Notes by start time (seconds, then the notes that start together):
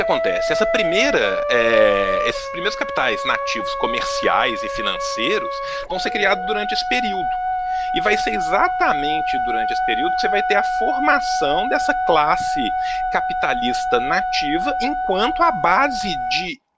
0.00 E5
1.20 D5
2.33 C#5
5.88 F#5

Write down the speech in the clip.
acontece? Essa primeira, é, esses primeiros capitais nativos comerciais e financeiros vão ser criados durante esse período. E vai ser exatamente durante esse período que você vai ter a formação dessa classe capitalista nativa, enquanto a base de